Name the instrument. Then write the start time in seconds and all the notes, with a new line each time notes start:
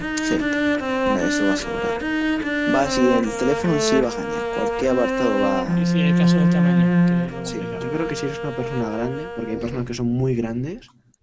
cello
0.00 D#4
0.39 D4
0.79 C4
1.19 D4
1.61 A#3
2.00 D#4
2.42 D4
2.83 C4
3.23 A#3
3.65 A3
4.03 A#3
4.84 C4
5.66 F3
7.29 A#3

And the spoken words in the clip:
Sí, de eso va sobrado. Va, si el teléfono en sí va genial. Cualquier apartado va. Sí, sí, el caso es el tamaño, que es lo Sí, complicado. Yo creo que si eres una persona grande, porque hay personas que son muy grandes,